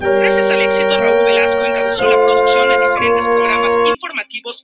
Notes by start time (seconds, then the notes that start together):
0.00 G3 A#4 C#5 G5
0.98 A#3
1.98 A3 F4 C5 F5
2.96 A#3 A#4 C#5